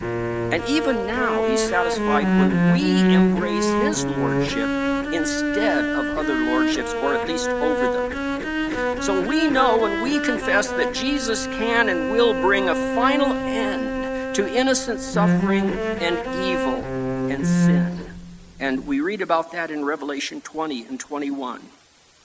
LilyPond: \new Staff \with { instrumentName = "cello" } { \time 4/4 \tempo 4 = 107 ais,4 ais4 a4 ais8 gis8 | fis8 f8 fis4 gis4 cis4 | cis'4 d'2 dis'4 | ais4 b4. cis'8 dis'8 b8 |
cis'8 dis'8 b8 e'8 d'8 c'8 b8 c'8~ | c'1~ | c'2. f8 g8 | a8 ais8 c'4 c4 f4 | }